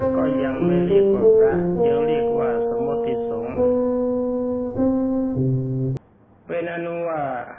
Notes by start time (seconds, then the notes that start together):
0.00 C4
0.59 F3
0.88 G3
1.20 A3
1.50 F3
1.75 A#3
3.56 B3
4.76 C4
5.35 C3